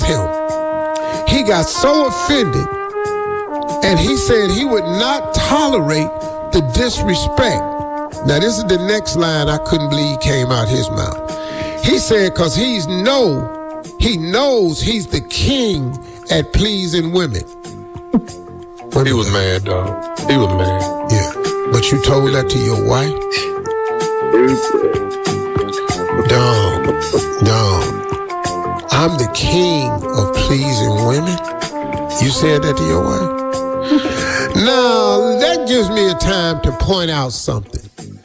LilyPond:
\new Staff \with { instrumentName = "trombone" } { \time 4/4 \tempo 4 = 52 dis'4. f'8 g'8 gis'8 d'8 g'8 | dis'2 d'4 dis'4~ | dis'1 | f'1~ |
f'4 e'8 d'4 g'4.~ | g'8 a'4 g'4 a'4 g'8~ | g'8 f'8 e'8 d'8 c'8 d'8 e'8 d'8 | c'2 b4 e'4 | }